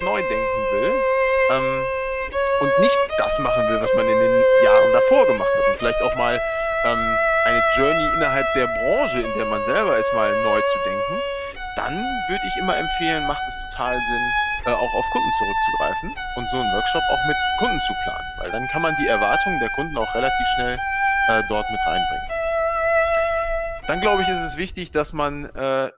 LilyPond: \new Staff \with { instrumentName = "violin" } { \time 4/4 \tempo 4 = 78 c''2. cis''4 | dis''4 c''2 cis''8 dis''8 | e''1 | cis''2. fis''4~ |
fis''2 gis''4 a''4~ | a''4 fis''2. | g''2 fis''4 g''4 | fis''4 e''2 fis''4 | }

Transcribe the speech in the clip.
neu denken will ähm, und nicht das machen will, was man in den Jahren davor gemacht hat und vielleicht auch mal ähm, eine Journey innerhalb der Branche, in der man selber ist, mal neu zu denken, dann würde ich immer empfehlen, macht es total Sinn, äh, auch auf Kunden zurückzugreifen und so einen Workshop auch mit Kunden zu planen, weil dann kann man die Erwartungen der Kunden auch relativ schnell äh, dort mit reinbringen. Dann glaube ich, ist es wichtig, dass man äh,